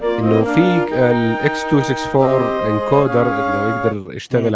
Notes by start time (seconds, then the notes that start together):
0.00 A#3 F4 D5
0.21 C4 D#5
0.42 D4 A#4 F5
0.65 F4
0.86 D#4 G5
2.18 C4 G4 C5 D#5
2.62 G#3 G#4
3.03 C#4 C#5 F5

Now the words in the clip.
إنه في ال X264 encoder إنه يقدر يشتغل.